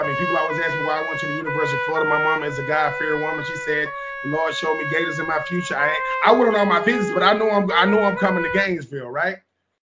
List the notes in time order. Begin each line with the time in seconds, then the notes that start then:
0.01 C#5
0.49 B4
0.95 C#5
1.45 B4
1.94 A#4
2.39 B4
3.84 C#5
5.77 C5
6.24 G#4
7.68 A#4
8.15 B4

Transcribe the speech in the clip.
I mean, people always ask me why I went to the University of Florida. My mom is a God-fearing woman. She said the Lord showed me gators in my future. I I went on all my visits, but I know I'm I know I'm coming to Gainesville, right?